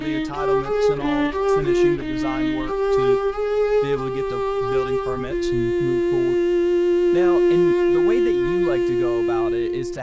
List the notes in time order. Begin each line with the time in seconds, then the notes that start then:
0.00 D#4
0.34 G4
0.64 G#4
1.02 D4
1.32 G4
1.63 F4
2.01 D#4
2.67 G4
3.33 G#4
3.97 G4
5.30 F4